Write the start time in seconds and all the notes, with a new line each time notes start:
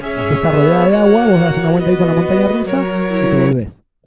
0.00 C#4 G#4 C#5 E5
0.45 B3
0.89 A#3 F#4 F#5
1.78 B3 B4 D#5
2.65 F#3 A#4 C#5
3.10 E4